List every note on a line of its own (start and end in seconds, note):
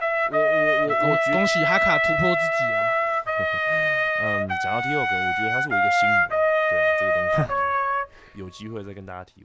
0.00 0.30 E5
0.32 0.88 D#5
0.88 3.26 E5
3.26 4.46 D#5
4.49 5.69 F#5
5.69 6.29 F5
6.30 7.48 D#5
7.48 8.08 C#5